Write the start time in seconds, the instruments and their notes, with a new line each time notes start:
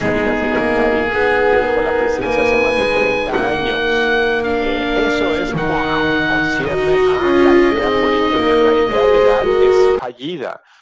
0.00 double bass G#3, viola B3, horn D#4, oboe G#4
0.57 double bass A#3
1.11 double bass B3, viola D#4, horn G#4
1.64 horn A#4
2.21 double bass A#3, horn B4, oboe G#5
2.77 double bass G#3
3.33 double bass A#3, horn A#4, oboe F#5
4.43 viola D4, oboe F5
5.54 double bass D#3, viola D#4, oboe F#5
6.64 double bass D#4, viola F#4, oboe D#5
7.19 double bass C#4, viola F4
7.76 double bass C4, viola D#4, horn G#4
8.35 double bass A#3, horn A#4
8.89 double bass G#3, viola G#4, horn C5
9.41 viola F#4, horn A#4